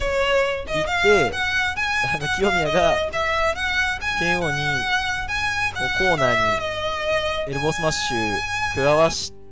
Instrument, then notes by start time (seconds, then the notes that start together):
violin
0.00 C#5
0.67 D#5
0.86 F5
1.32 F#5
1.75 G#5
2.20 F#5
2.43 F5
2.65 D#5
3.12 E5
3.55 F#5
4.01 G#5
4.41 F#5
5.28 G#5
5.75 F#5
6.17 E5
6.59 D#5
7.52 G#5